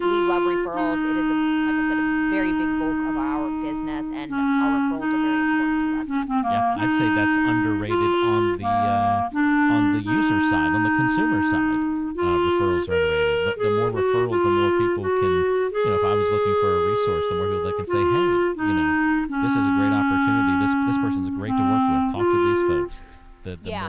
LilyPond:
\new Staff \with { instrumentName = "clarinet" } { \time 4/4 \tempo 4 = 84 f'4 dis'2.~ | dis'2 cis'4 dis'4~ | dis'8 cis'16 c'16 ais8 dis'4. f'4 | ais4 d'4 dis'2~ |
dis'4 f'4 ais'4 gis'8 fis'8 | f'4 fis'4 gis'2~ | gis'4 f'4 dis'4 cis'4~ | cis'2 c'4 f'4 | }